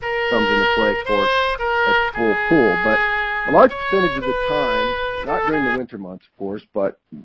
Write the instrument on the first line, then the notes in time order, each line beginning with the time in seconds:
oboe
0.02 A#4
1.05 C5
1.58 A#4
2.13 G#4
3.69 C#5
4.21 B4
5.27 A4
5.51 G#4